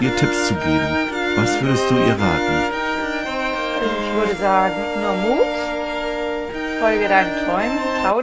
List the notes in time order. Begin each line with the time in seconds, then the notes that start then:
0.00 D4 F4 A#4 F5
0.53 D#4 G5
1.09 D4 F4 F5
1.63 C4 G4 C5 D#5
2.17 D4 F4 A#4 F5
2.71 D#4 G5
3.01 D4
3.24 C4 C5
3.53 A#3
3.83 G#3 F5
4.32 A#3 D4 A#4
6.51 D#4 G5
7.03 D4
7.58 C4 C5 A5